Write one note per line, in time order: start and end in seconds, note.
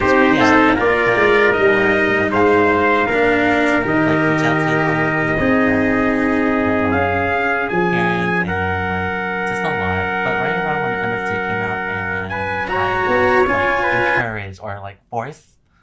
0.00 0.78 C4
0.00 0.76 D#4
0.00 0.35 G4
0.00 0.75 C5
0.39 0.74 A4
0.74 1.15 A#3
0.74 1.53 F4
0.74 2.28 A#4
0.74 1.53 D5
1.15 1.54 G#3
1.53 2.32 G3
1.53 3.06 D#4
1.53 2.29 D#5
2.31 3.06 G#3
2.31 3.07 C5
2.31 3.87 F5
3.06 3.83 A#3
3.06 3.82 D4
3.06 5.37 A#4
3.82 5.38 D#3
3.82 5.35 G4
3.82 6.91 D#5
5.39 6.92 C4
5.39 6.92 D#4
5.39 8.46 G#4
6.91 7.69 C#4
6.91 12.67 C#4
6.91 7.68 F5
7.69 8.47 F3
7.69 8.46 G#5
8.47 13.07 F#3
8.47 12.31 A#4
8.47 12.28 F#5
12.28 12.69 B4
12.28 12.67 G#5
12.67 13.44 F#4
12.67 13.82 C#5
12.67 13.46 A#5
13.07 13.45 B3
13.46 14.21 C#4
13.46 14.21 F4
13.46 14.21 G#5
13.82 14.21 B4